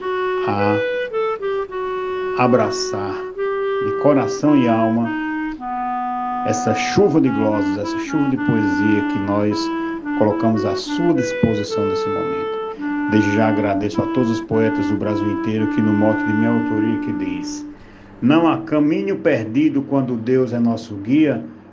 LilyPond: \new Staff \with { instrumentName = "clarinet" } { \time 4/4 \tempo 4 = 108 fis'4 b'4 a'8 g'8 fis'4~ | fis'2 g'2 | e'4 dis'4 b2~ | b4 cis'8 d'8 e'8 cis'8 d'4~ |
d'4 e'4 d'8 e'8 fis'8 d'8 | b'4 a'2 d'4~ | d'4 e'4 d'4 e'4 | d'1 | }